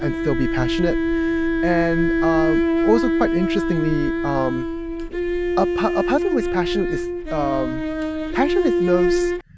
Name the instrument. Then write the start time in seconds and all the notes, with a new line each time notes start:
viola
0.00 E4
5.12 F4
7.25 D#4
8.32 F4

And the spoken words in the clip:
and still be passionate. And um, also, quite interestingly, um, a, a person with passion is um, passion is most